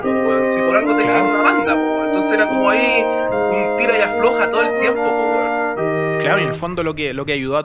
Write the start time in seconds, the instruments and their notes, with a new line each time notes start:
0.00 tuba C4, trombone G4, horn C5, trumpet D#5
0.80 tuba D4, trombone F4, horn A#4, trumpet F5
1.65 tuba D#4, trombone D#4, trumpet G5
2.05 tuba D4
2.48 tuba C4, horn C5
2.88 tuba A#3
3.30 tuba G#3, trumpet F5
4.10 tuba A#3, horn A#4
4.53 trombone D4, trumpet D#5
4.74 trombone C4
4.95 trombone D4, trumpet F5
5.76 tuba D#3, trombone G4, trumpet D#5